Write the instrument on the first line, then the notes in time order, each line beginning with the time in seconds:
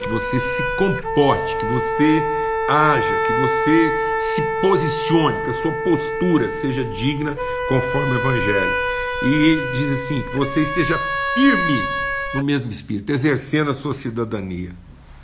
oboe
0.00 B4
1.03 A4
7.36 B4
10.40 C#5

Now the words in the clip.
Que você se comporte, que você haja, que você se posicione, que a sua postura seja digna conforme o Evangelho. E ele diz assim: que você esteja firme no mesmo espírito, exercendo a sua cidadania.